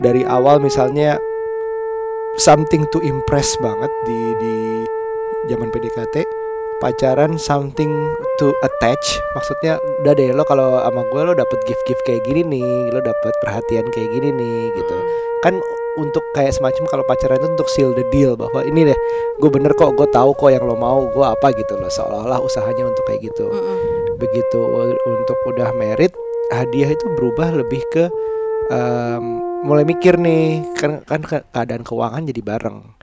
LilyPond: \new Staff \with { instrumentName = "horn" } { \time 4/4 \tempo 4 = 62 fis'8 gis'8 a'2.~ | a'1 | ais'8 c''8 d''4 c''2~ | c''4 d''4 ais'2~ |
ais'4 c''2 ais'4 | gis'4 cis''2 c''4 | ais'4 c''2 ais'4~ | ais'4 a'4 f'2 | }